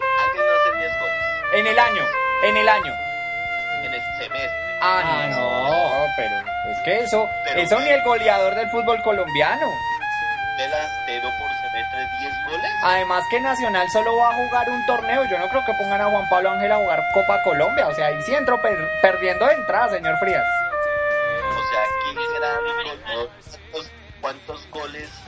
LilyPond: \new Staff \with { instrumentName = "trumpet" } { \time 4/4 \tempo 4 = 84 c''8 d''8 e''4 d''4 c''4 | f''2 e''2 | g''4 f''2.~ | f''4 ais''4 gis''8 g''4.~ |
g''4. gis''8 ais''2 | gis''4 g''2 f''4~ | f''4 dis''2. | f''4 d''4 c''4 ais'4 | }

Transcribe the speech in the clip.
Ángel no hace 10 goles. En el año, en el año. En el semestre. Ah, Ah, no, pero es que eso, Pero- eso ni el goleador del fútbol colombiano. Delantero por semestre, 10 goles. Además que Nacional solo va a jugar un torneo. Yo no creo que pongan a Juan Pablo Ángel a jugar Copa Colombia. O sea, ahí sí entro per- perdiendo de entrada, señor Frías. O sea, ¿qué gran ¿Cuántos, cuántos goles